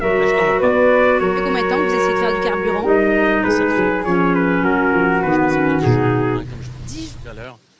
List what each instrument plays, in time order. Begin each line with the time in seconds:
0.00 tuba F#3, clarinet F#4, flute A#4, trumpet E5
0.59 tuba B3, flute B4, trumpet D5
1.19 tuba F#3, flute A#4, trumpet C#5
2.82 tuba G3, clarinet D#4, trumpet D#5
3.43 tuba G#3, flute G#4, trumpet B4
3.75 tuba F#3
4.04 tuba F3, clarinet C#4, trumpet C#5
4.34 trumpet B4
4.61 tuba F#3, flute F#4, trumpet A#4
4.93 tuba F3
5.22 tuba D#3, clarinet B3, trumpet B4
5.53 clarinet C#4
5.81 tuba B2, clarinet D#4, trumpet G#4